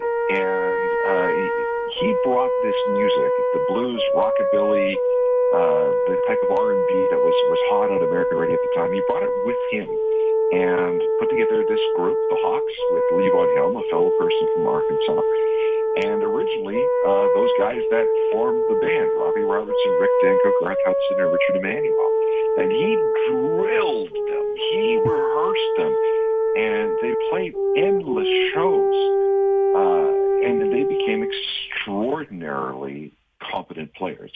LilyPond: \new Staff \with { instrumentName = "horn" } { \time 4/4 \tempo 4 = 61 ais'2 b'2 | cis''4 b'2.~ | b'2 a'2~ | a'4 b'4 a'2~ |
a'4 b'4 a'2 | b'4 cis''4 a'2~ | a'8 gis'8 a'2. | g'8 fis'8 g'2. | }